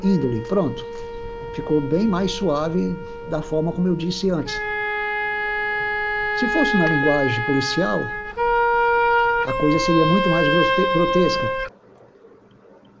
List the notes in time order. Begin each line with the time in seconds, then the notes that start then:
0.00 A#4
4.45 G#4
8.36 A#4
9.46 C5